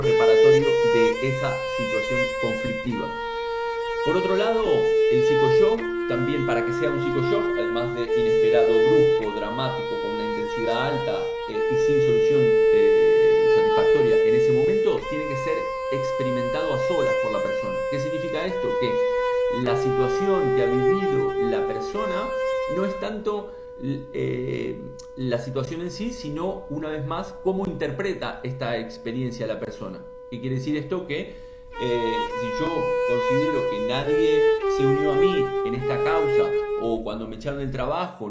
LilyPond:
\new Staff \with { instrumentName = "violin" } { \time 4/4 \tempo 4 = 52 a'8 ais'8 c''4. ais'4. | a'4 f'2 a'4 | ais'2 a'2~ | a'4 c''2. |
b'4 g'2 c''4 | b'1~ | b'2.~ b'8 ais'8 | b'4. a'8 g'4 gis'4 | }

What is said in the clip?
reparatorio de esa situación conflictiva. Por otro lado, el psicoshock, también para que sea un psicoshock, además de inesperado, brusco, dramático, con una intensidad alta eh, y sin solución eh, satisfactoria en ese momento, tiene que ser experimentado a solas por la persona. ¿Qué significa esto? Que la situación que ha vivido la persona no es tanto eh, la situación en sí, sino una vez más cómo interpreta esta experiencia la persona. ¿Qué quiere decir esto? Que eh, si yo considero que nadie se unió a mí en esta causa o cuando me echaron del trabajo,